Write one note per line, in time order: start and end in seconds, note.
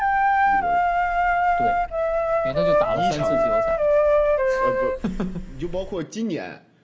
0.00 0.61 G5
0.61 1.86 F5
1.90 2.53 E5
2.53 2.83 D5
2.83 2.96 E5
2.96 3.12 F5
3.17 3.77 E5
3.77 4.37 D5
4.37 4.99 C5